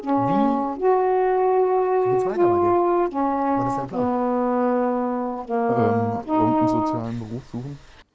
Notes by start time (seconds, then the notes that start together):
0.00 C#4
0.77 F#4
2.31 F4
3.08 C#4
3.91 B3
5.44 A#3
6.24 D#4